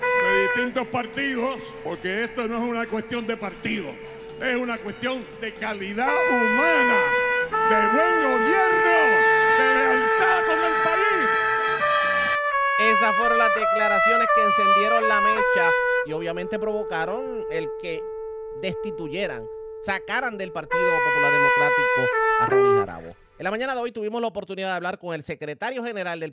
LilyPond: \new Staff \with { instrumentName = "trumpet" } { \time 4/4 \tempo 4 = 84 b'4 a'2.~ | a'1~ | a'8 b'2 a'4.~ | a'1~ |
a'8 d''4 cis''4 d''8 e''4 | d''4 cis''8 b'4 a'4.~ | a'1~ | a'4 b'2 a'8 g'8 | }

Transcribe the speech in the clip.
de distintos partidos, porque esto no es una cuestión de partido es una cuestión de calidad humana, de buen gobierno, de lealtad con el país. Esas fueron las declaraciones que encendieron la mecha y obviamente provocaron el que destituyeran sacaran del Partido Popular Democrático a Ronnie Jarabo. En la mañana de hoy tuvimos la oportunidad de hablar con el secretario general del